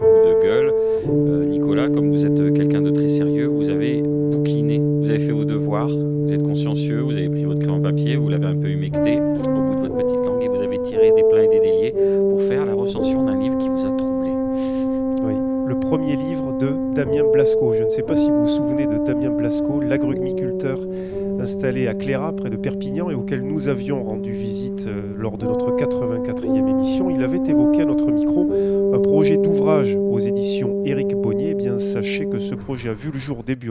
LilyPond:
\new Staff \with { instrumentName = "tuba" } { \time 4/4 \tempo 4 = 59 a4 d2.~ | d1~ | d8. d'8 c'8 b4 a4 g16~ | g8. c'2.~ c'16~ |
c'8. a4 d'2 fis16~ | fis8. g2.~ g16~ | g4 b4 c'4 d'4 | g1 | }